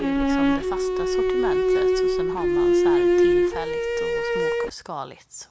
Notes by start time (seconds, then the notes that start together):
0.00 C#4
0.59 F#4
2.37 F4
3.51 A#4